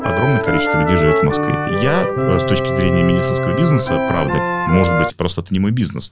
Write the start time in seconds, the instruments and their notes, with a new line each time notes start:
0.00 tuba C#4, trombone E4, horn A4, trumpet G5
0.44 tuba D4, trumpet F5
0.65 trombone D4
0.85 tuba A3, trumpet E5
1.04 trombone C#4
1.29 tuba D3, trombone F#4, trumpet D5
1.68 tuba G3, trombone G4, horn B4
2.15 tuba C3, horn C5, trumpet E5
3.84 tuba C4, trombone E4, trumpet G5
4.26 tuba F3, trombone F4, trumpet A5
4.68 tuba A#3, horn D5, trumpet F5